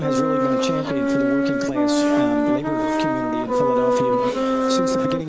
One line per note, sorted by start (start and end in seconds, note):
0.00 0.84 C4
0.84 1.71 C#4
1.74 2.60 D4
2.62 3.47 D#4
3.47 4.32 B3
4.32 5.19 C4